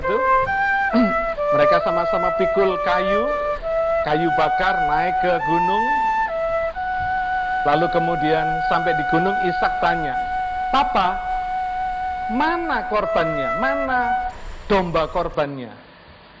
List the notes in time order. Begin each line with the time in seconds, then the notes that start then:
0.02 C5
0.46 G5
0.90 E5
1.36 D5
1.80 E5
2.68 D5
3.61 E5
4.04 F#5
5.38 A5
6.27 E5
6.73 F#5
12.99 E5
13.87 F#5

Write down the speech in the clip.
itu? Mereka sama-sama pikul kayu, kayu bakar naik ke gunung, Lalu kemudian sampai di gunung Ishak tanya, Papa, mana korbannya? Mana domba korbannya?